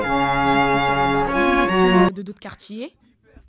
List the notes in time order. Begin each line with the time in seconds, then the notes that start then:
0.00 C#3 C#4 G#4 F5
1.26 C#4 F4 C#5 G#5
1.68 F#3 F#4 A#5
1.89 F4